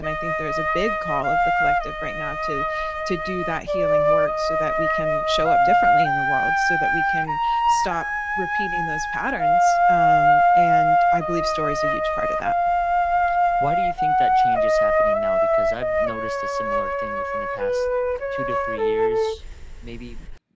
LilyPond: \new Staff \with { instrumentName = "flute" } { \time 4/4 \tempo 4 = 99 dis''2 f''4 dis''4~ | dis''2 d''4 dis''4~ | dis''4 f''4 g''2 | ais''4 gis''2~ gis''8 f''8~ |
f''2~ f''8 dis''4.~ | dis''8 f''2~ f''8 fis''4 | dis''4 e''4 dis''8 cis''4.~ | cis''4 b'4 cis''4 a'4 | }